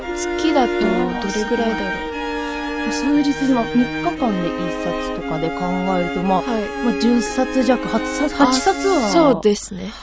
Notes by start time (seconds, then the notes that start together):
0.00 F4 A#4 F5
0.06 D4
1.06 D#4 G5
2.08 A#3 D4 G#5
3.12 D#3 D#4 G5
4.16 C4 G#4 D#5
5.19 C#4 F5
6.24 G#5
7.28 C4 D#4
7.81 F#5
8.29 C#4 F5